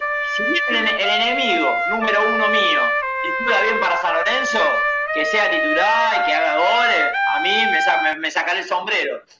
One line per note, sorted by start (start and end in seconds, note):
0.00 1.01 D5
1.02 2.01 F5
2.01 3.01 D5
3.01 4.03 C5
4.06 5.07 D5
5.07 6.09 D#5
6.11 7.13 F5
7.13 8.13 G5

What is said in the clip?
si viene el, enemigo número uno mío y juega bien para San Lorenzo, que sea titular, que haga goles, a mí me, me, sacaré el sombrero.